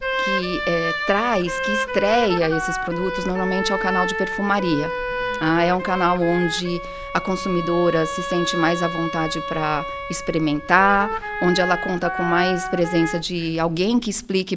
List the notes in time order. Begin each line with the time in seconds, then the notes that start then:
0.01 C5
0.41 D5
1.46 C5
1.87 B4
2.28 A4
2.40 G4
2.49 F#4
2.90 B4
3.34 A4
4.57 B4
5.77 C5
6.20 G#4
6.64 C#5
10.77 B4
10.99 A4
11.21 G#4
12.00 F#4
12.82 G#4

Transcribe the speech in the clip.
que é, traz, que estreia esses produtos, normalmente é o canal de perfumaria. Ah, é um canal onde a consumidora se sente mais à vontade para experimentar, onde ela conta com mais presença de alguém que explique